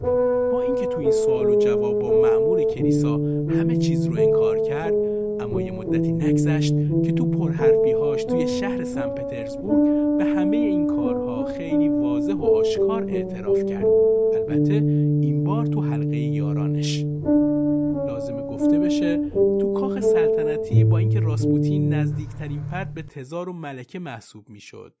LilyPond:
\new Staff \with { instrumentName = "tuba" } { \time 4/4 \tempo 4 = 87 b4. a8 gis4 a4 | d4 e4 a4 gis4 | fis8 e8 d4 e4 a4 | b4 cis'4 d'2 |
b8 cis'8 d'4 a8 g8 fis8 g8 | a4 d2.~ | d4 d'4 cis'4 d'4 | g4 a4 a,4 d4 | }